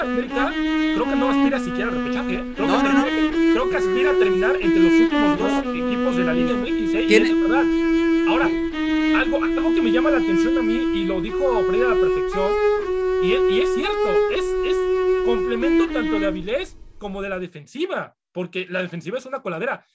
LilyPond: \new Staff \with { instrumentName = "viola" } { \time 4/4 \tempo 4 = 117 b8 cis'8 dis'4 cis'4 b4~ | b4 cis'4 dis'8 e'8 fis'4~ | fis'4 e'4 d'8 cis'8 b4~ | b4 e'2.~ |
e'4 dis'4 e'2~ | e'2 fis'2 | gis'4 fis'2 gis'4 | fis'2~ fis'8 e'8 dis'4 | }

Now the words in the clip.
América, creo que no aspira siquiera al repechaje. ¿eh? Creo no, que no, no. Creo que aspira a terminar entre los últimos dos equipos de la Liga MX. ¿eh? Y es verdad. Ahora, algo, algo que me llama la atención a mí, y lo dijo Freddy a la perfección, y es, cierto, es, es complemento tanto de Avilés como de la defensiva, porque la defensiva es una coladera.